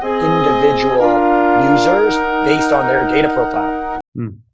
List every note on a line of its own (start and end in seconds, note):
0.00 0.99 C4
0.00 1.00 G#4
0.00 0.99 D#5
0.00 0.99 G#5
0.99 1.99 D4
0.99 2.00 F4
0.99 3.99 A#4
0.99 1.99 F5
2.00 4.00 D#4
2.00 4.01 D#4
2.00 4.01 F#5